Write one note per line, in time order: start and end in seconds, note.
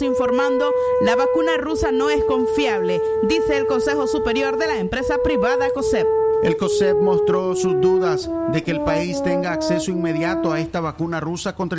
0.00 1.64 B4
1.67 4.96 A4
4.97 5.78 B4
5.78 6.59 A4
6.59 7.41 G#4
7.41 8.22 F#4
8.22 8.63 E4
8.66 9.05 D4
9.05 9.44 C#4
9.44 9.86 D#4
9.89 10.71 E4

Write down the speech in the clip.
informando, la vacuna rusa no es confiable, dice el Consejo Superior de la empresa privada COSEP. El COSEP mostró sus dudas de que el país tenga acceso inmediato a esta vacuna rusa contra